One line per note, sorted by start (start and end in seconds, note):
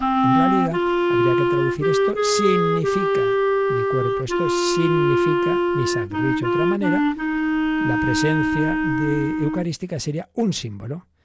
0.00 0.69 C4
0.70 1.77 F4
1.79 2.13 G4
2.13 2.81 G#4
2.81 4.24 G4
4.28 6.06 F4
6.10 6.41 D#4
6.41 6.76 F4
6.79 7.15 D4
7.15 9.65 D#4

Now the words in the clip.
en realidad habría que traducir esto significa mi cuerpo, esto significa mi sangre. Dicho de otra manera, la presencia de eucarística sería un símbolo,